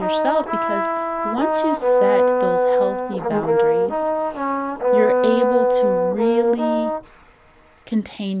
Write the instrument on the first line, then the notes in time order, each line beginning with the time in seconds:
trombone
0.00 D#4
0.46 E4
1.39 D#4
1.80 B3
3.23 A#3
3.30 G#3
3.44 A#3
3.89 D#4
4.34 C#4
4.81 B3
6.16 A#3
6.57 D#4